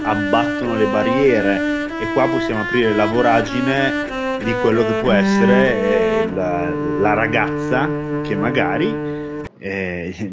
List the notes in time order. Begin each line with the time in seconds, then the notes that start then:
0.00 D4
0.65 C4
1.26 D4
1.89 E4
2.53 F4
2.83 E4
3.15 D4
3.47 C#4
3.77 D4
4.09 C4
4.43 B3
4.72 A3
5.07 G3
5.66 A3
6.29 D3